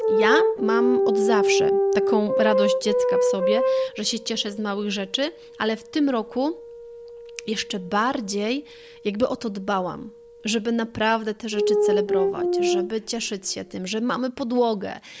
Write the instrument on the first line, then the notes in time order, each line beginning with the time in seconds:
horn
0.00 A4
0.57 G4
2.26 C5
2.83 B4
3.38 C5
3.91 A#4
11.51 G#4
12.07 G4
12.35 F4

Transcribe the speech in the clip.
Ja mam od zawsze taką radość dziecka w sobie, że się cieszę z małych rzeczy, ale w tym roku jeszcze bardziej jakby o to dbałam żeby naprawdę te rzeczy celebrować, żeby cieszyć się tym, że mamy podłogę,